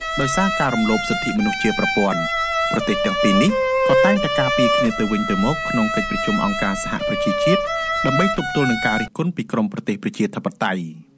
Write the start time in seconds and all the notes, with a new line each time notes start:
0.00 E5
0.68 F5
1.38 G5
2.09 E5
2.78 D5
3.49 C5
4.15 D5
4.89 E5
6.99 D5
7.66 E5
8.38 F#5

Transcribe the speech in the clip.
ដោយសារការរំលោភសិទ្ធិមនុស្សជាប្រព័ន្ធប្រទេសទាំងពីរនេះក៏តែងតែការពារគ្នាទៅវិញទៅមកក្នុងកិច្ចប្រជុំអង្គការសហប្រជាជាតិដើម្បីទប់ទល់នឹងការរិះគន់ពីក្រមប្រទេសប្រជាធិបតេយ្យ